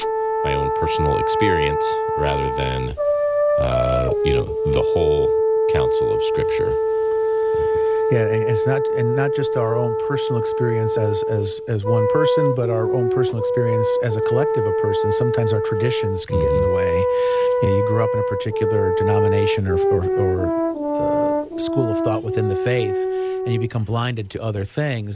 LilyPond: \new Staff \with { instrumentName = "horn" } { \time 4/4 \tempo 4 = 81 a'1 | d''4 e''8 gis'8 a'2~ | a'1~ | a'1 |
b'4 fis'4 b'4 a'4~ | a'2 b'2~ | b'4 a'4. g'8 fis'8 e'8 | d'4 e'4 fis'2 | }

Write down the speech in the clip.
my own personal experience rather than uh, you know the whole counsel of Scripture. Yeah, and it's not and not just our own personal experience as as as one person, but our own personal experience as a collective of persons. Sometimes our traditions can get in the way. You know, you grew up in a particular denomination or or, or uh, school of thought within the faith, and you become blinded to other things.